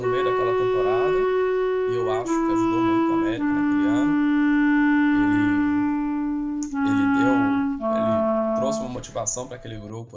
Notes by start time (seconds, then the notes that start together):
0.00 F#4
2.24 E4
3.35 D4
6.69 C#4
7.78 A3